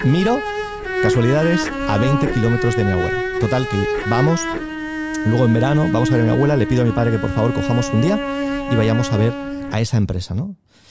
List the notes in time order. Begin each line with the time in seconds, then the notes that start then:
0.00 G#4
0.85 F#4
1.16 E4
1.39 D#4
1.69 C#4
2.30 F#4
3.41 G#4
4.01 F#4
4.28 E4
4.57 D#4
6.86 C#4